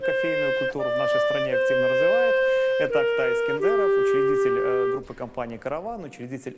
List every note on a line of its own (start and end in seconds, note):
0.00 0.71 C5
0.78 1.49 D5
1.49 2.89 C5
2.89 3.59 A#4
3.59 5.02 G4